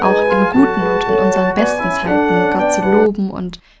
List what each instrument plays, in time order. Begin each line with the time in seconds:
0.00 tuba G#3, trombone D#4, horn B4, trumpet G#5
0.29 trombone F4
0.53 tuba F#3, trombone F#4, horn A4, trumpet A5
0.78 tuba G#3, horn B4
1.06 tuba A3, horn C#5
1.31 tuba F#3
1.56 tuba B3, horn D5, trumpet G#5
1.78 tuba C#4, trombone E4, horn E5
2.06 trombone D4, tuba D4, horn A4, trumpet F#5
2.33 tuba C#4
2.56 tuba B3, horn D5, trumpet G5
2.82 tuba G3, horn B4, trumpet F#5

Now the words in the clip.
auch in guten und in unseren besten Zeiten Gott zu loben und